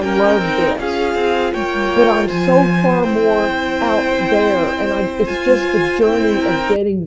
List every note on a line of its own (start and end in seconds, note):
0.00 0.37 A#3
0.00 0.39 C#4
0.00 0.78 A#4
0.00 0.75 G5
0.37 0.75 C4
0.37 0.78 D#4
0.78 1.14 C#4
0.78 3.03 F4
0.78 1.53 G#4
0.78 1.53 F5
1.14 1.52 C4
1.53 2.29 A#3
1.53 2.26 C#5
1.53 2.28 G5
2.26 3.03 F3
2.26 6.39 C5
2.26 3.02 G#5
3.02 5.28 C4
3.02 5.26 E4
3.02 5.25 G5
5.25 6.01 F4
5.25 6.02 F4
5.25 6.00 G#5
6.01 6.76 C4
6.01 6.61 E4
6.01 6.76 G5
6.40 6.76 A#4
6.62 6.76 D#4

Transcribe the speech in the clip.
love this, mm-hmm. but I'm so far more out there, and I it's mm-hmm. just the journey of getting